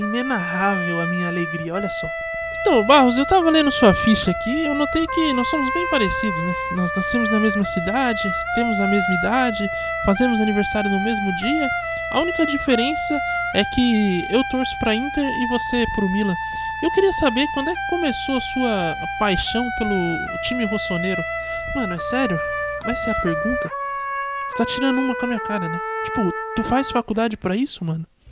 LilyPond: \new Staff \with { instrumentName = "trumpet" } { \time 4/4 \tempo 4 = 71 d''2 e''2 | d''4 e''4 c''2 | d''4 e''4 f''4 e''4 | g''4. f''8 e''4 f''4 |
g''2 a''2~ | a''4 g''2 fis''4 | e''2 d''4 e''8 d''8 | cis''4 b'4 a'2 | }